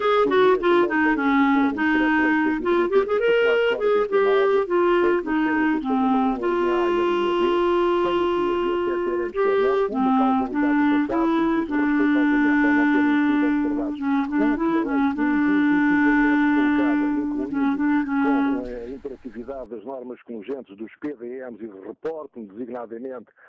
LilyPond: \new Staff \with { instrumentName = "clarinet" } { \time 4/4 \tempo 4 = 103 gis'8 fis'8 f'8 dis'8 cis'4 dis'4~ | dis'8 f'8 g'16 gis'16 ais'4 gis'8 g'4 | f'4 dis'4 c'4 f'4~ | f'1 |
g'4 c'4 d'4 e'4 | d'1 | cis'8 d'8 e'8 cis'8 d'2~ | d'2 cis'8 d'8 cis'4 | }